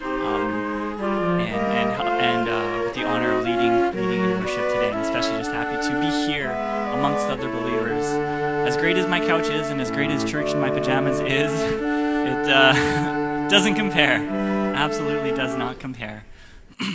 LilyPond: <<
  \new Staff \with { instrumentName = "flute" } { \time 4/4 \tempo 4 = 122 c''2 d''4 dis''4 | f''4 cis''4 dis''4 f''4 | cis''4 d''4 e''4 fis''4~ | fis''4 e''4 d''4 cis''4 |
fis''2 e''2~ | e''4 d''2 e''4 | fis''1~ | fis''4 e''2. | }
  \new Staff \with { instrumentName = "viola" } { \time 4/4 g'4 gis'2 ais'4 | c''4 ais'4 gis'8 fis'8 f'4 | ais'4 b'4 a'2~ | a'4 b'2 a'4~ |
a'1~ | a'8 g'8 fis'2 a'4~ | a'1~ | a'4 b'4 a'4. g'8 | }
  \new Staff \with { instrumentName = "clarinet" } { \time 4/4 dis'2 f'4 ais4 | f'2 dis'4 cis'4 | fis'2 e'4 d'4~ | d'4 b2 e'4 |
d'1 | cis'4 a2 cis'4 | d'1~ | d'2. cis'4 | }
  \new Staff \with { instrumentName = "cello" } { \time 4/4 c'8 ais8 gis4 g8 f8 g4 | a4 ais4 c'4 cis'4 | fis4 b4 cis'4 d'4~ | d'4 gis2 a4 |
d2 a2 | a,4 d2 a4 | d'4 d2.~ | d4 g4 a2 | }
>>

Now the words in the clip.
um, and, and, and uh, with the honor of leading, leading in worship today, and especially just happy to be here amongst other believers. As great as my couch is, and as great as church in my pajamas is, it uh, doesn't compare. Absolutely does not compare.